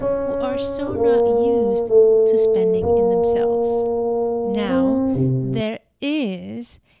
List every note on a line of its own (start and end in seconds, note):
0.00 0.92 C#4
0.95 1.88 A#3
1.88 2.82 A3
2.82 4.68 A#3
4.68 5.14 C4
5.14 5.61 C3